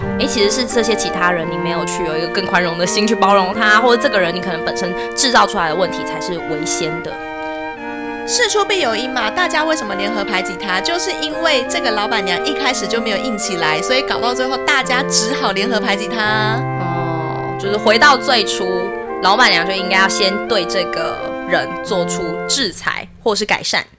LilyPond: <<
  \new Staff \with { instrumentName = "trumpet" } { \time 4/4 \tempo 4 = 85 g'4 d''4 c''4 d''4 | dis''4 f''8 dis''8 d''2 | c''4 f''4 g''4 gis''4 | g''4 gis''4 f''4 g''4 |
gis''4 g''4 f''2 | e''4 d''2 c''4~ | c''4 f''4 d''4 c''4 | f''4 g''2 f''4 | }
  \new Staff \with { instrumentName = "flute" } { \time 4/4 d'4 g'4 ais'8 a'8 ais'4~ | ais'4 c''4 ais'2 | a'4 ais'2.~ | ais'4 c''4. ais'4. |
c''8 d''8 dis''2 d''4 | c''2 b'4 g'4~ | g'4 c''4 ais'8. a'16 g'4 | c''4 d''4 c''2 | }
  \new Staff \with { instrumentName = "horn" } { \time 4/4 ais8 c'8 d'8 dis'8 f'2 | g'4 f'2. | dis'4 f'4 dis'4 ais4 | dis'2 f'4 dis'4~ |
dis'8 f'8 g'4 c'4 g'4~ | g'4 a'4 g'8 f'8 e'4~ | e'4 f'2 e'4 | f'2 e'4 a'4 | }
  \new Staff \with { instrumentName = "double bass" } { \time 4/4 g8 a8 ais4 f4 ais4 | a8 g8 a4 ais2 | c'4 d'4 dis'4 d'4 | dis'8 d'8 c'4 d'4 dis'4 |
c'4. ais8 a4 b4 | c'4 f4 g4 c4~ | c4 a4 ais2 | a4 ais4 c'4 f4 | }
>>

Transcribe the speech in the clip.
诶，其实是这些其他人你没有去有一个更宽容的心去包容他，或者这个人你可能本身制造出来的问题才是为先的。事出必有因嘛，大家为什么联合排挤他？就是因为这个老板娘一开始就没有硬起来，所以搞到最后大家只好联合排挤他。哦，就是回到最初，老板娘就应该要先对这个人做出制裁或是改善。